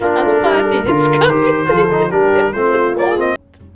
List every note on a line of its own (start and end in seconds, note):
0.00 0.21 A#3
0.00 0.86 D4
0.00 0.42 F4
0.00 1.27 A#4
0.24 0.42 A3
0.42 0.84 G3
0.42 0.62 G4
0.62 0.83 A4
0.84 1.25 D3
0.84 1.29 F4
0.84 1.68 A#4
1.25 1.68 D#3
1.25 1.66 G4
1.25 2.11 C5
1.66 2.12 F3
1.66 1.87 F4
1.66 2.08 A4
1.91 2.10 D#4
2.08 2.54 G3
2.08 2.52 D4
2.08 2.50 G4
2.08 2.52 A#4
2.52 2.96 A3
2.52 2.96 C4
2.52 3.36 F4
2.52 2.95 C5
2.96 3.36 A#3
2.96 3.17 A#3
2.96 3.19 D5
3.17 3.36 C4
3.17 3.36 D#5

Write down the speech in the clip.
あのパーティーで使うみたいなやつ。ほんと